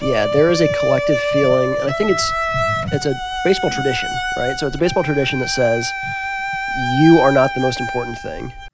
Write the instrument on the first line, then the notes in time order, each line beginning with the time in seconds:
violin
0.00 D5
1.87 E5
2.87 F#5
4.83 G5